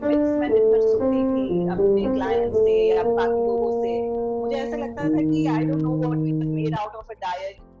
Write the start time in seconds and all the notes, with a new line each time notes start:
0.01 D4
0.48 A3
0.99 C4
1.49 F3
1.77 G3
2.03 C4
2.24 A#3
2.52 A3
3.01 A#3
5.00 D#3